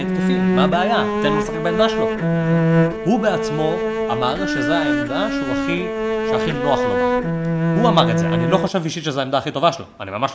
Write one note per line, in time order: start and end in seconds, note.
0.00 0.72 F#3
0.74 1.46 G#3
1.46 2.18 A3
2.19 2.91 E3
2.91 4.36 A3
4.37 5.06 D4
5.06 5.77 C#4
5.77 6.49 A3
6.51 7.23 B3
7.23 8.67 E3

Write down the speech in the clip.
התקפי. מה הבעיה? תן לו לשחק בעמדה שלו. נכון. הוא בעצמו אמר שזו העמדה שהוא הכי, שהכי נוח לו בה. הוא אמר את זה, אני לא חושב אישית שזו העמדה הכי טובה שלו, אני ממש